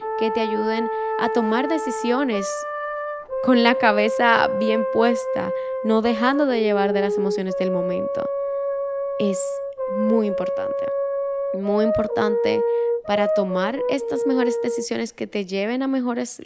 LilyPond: \new Staff \with { instrumentName = "horn" } { \time 4/4 \tempo 4 = 129 a'1~ | a'4 d''2 c''4~ | c''1~ | c''4 cis''4 gis'2 |
cis''1~ | cis''4 c''4 cis''2~ | cis''4 dis''4 ais'2 | dis''4 cis''8 b'8 ais'2 | }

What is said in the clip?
que te ayuden a tomar decisiones con la cabeza bien puesta, no dejando de llevar de las emociones del momento. Es muy importante, muy importante para tomar estas mejores decisiones que te lleven a mejores